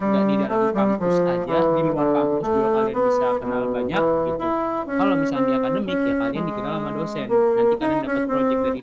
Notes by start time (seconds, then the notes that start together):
0.00 G3
0.48 A3
0.73 G3
0.99 F3
1.46 E3
1.94 D3
2.41 A3
2.93 B3
3.40 B2
3.91 E3
4.38 E4
4.86 C#4
5.33 C4
5.86 C#4
6.34 G#3
7.28 A#3
7.80 D#4
8.06 C#4
8.27 C4